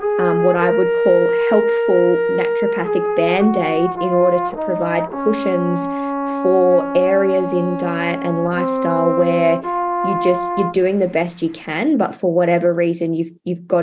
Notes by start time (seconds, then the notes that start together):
0.00 G#4
0.58 A#4
2.85 G#4
3.40 F#4
3.96 F4
4.53 D#4
5.11 C#4
8.51 C4
9.63 F4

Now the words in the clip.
um, what I would call helpful naturopathic band-aids in order to provide cushions for areas in diet and lifestyle where you just you're doing the best you can but for whatever reason you've you've got